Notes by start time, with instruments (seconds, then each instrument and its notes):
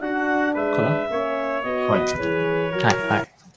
0.00 tuba D4, horn D4, trumpet F#4, clarinet F#5
0.53 tuba G#3, trumpet B4, clarinet E5
1.08 tuba A#3, horn C#4, trumpet C#5
1.62 tuba B3, horn F#4, clarinet D#5
1.92 trumpet B4
2.16 tuba E3, horn G#4, clarinet C#5
2.71 tuba F#3, horn F#4, trumpet A#4
2.99 horn E4